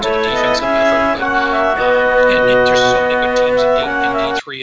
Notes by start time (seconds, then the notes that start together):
0.00 A3 E4 A4 C#5
0.30 B3 D#5
0.58 C#4 G#4 E5
1.17 A#3 C#4 F#4 F#5
1.51 E5
1.76 B3 D#5
2.37 B2
2.95 B3
3.56 E5
3.80 A#3 C#4 F#5
4.13 E5
4.29 F#5